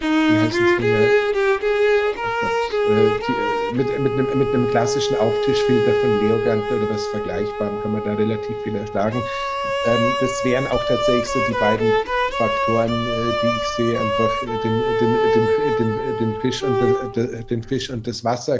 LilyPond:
\new Staff \with { instrumentName = "violin" } { \time 4/4 \tempo 4 = 112 dis'4 f'8 gis'4 g'8 gis'4 | ais'4 gis'4 ais'4 gis'4~ | gis'1~ | gis'1~ |
gis'4 cis''2. | d''4 cis''8 b'8 a'8 b'8 cis''4 | d''2 cis''4 a'4~ | a'2. g'4 | }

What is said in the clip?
wie heißen die Dinger, oh Gott, äh, die, äh, mit, mit, einem, mit einem klassischen Auftischfilter von Leogant oder was Vergleichbarem kann man da relativ viel erschlagen. Ähm, das wären auch tatsächlich so die beiden Faktoren, äh, die ich sehe, einfach den, den, den, den, den, Fisch, und das, den Fisch und das Wasser.